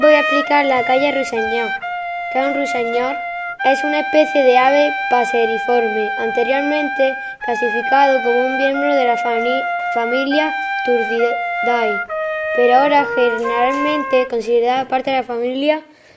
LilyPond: \new Staff \with { instrumentName = "trumpet" } { \time 4/4 \tempo 4 = 134 dis''4 f''2 g''4 | f''1 | g''1~ | g''1~ |
g''8 gis''4 g''2 f''8~ | f''2. g''4~ | g''4 f''2 dis''4~ | dis''4 ais'4 c''2 | }